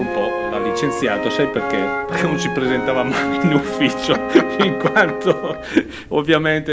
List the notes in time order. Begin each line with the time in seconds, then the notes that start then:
0.00 G#3 F4 C5 G#5
0.51 A#3 A#4 C#5
1.03 C4 D#4 G#4 D#5
1.55 C#4 F5
2.09 F3 G#5
2.60 C4 D#4 F#5
3.12 C#4 F5
3.63 G#3 C4 D#5